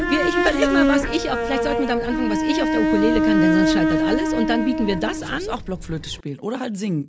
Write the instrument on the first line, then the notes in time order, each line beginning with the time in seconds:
cello
0.00 F4
0.52 C#4
1.05 A#3
2.08 D#4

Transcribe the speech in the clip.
Wir, ich überlege mal, was ich auf, vielleicht sollten wir damit anfangen, was ich auf der Ukulele kann, denn sonst scheitert alles. Und dann bieten wir das Du an. musst auch Blockflöte spielen oder halt singen.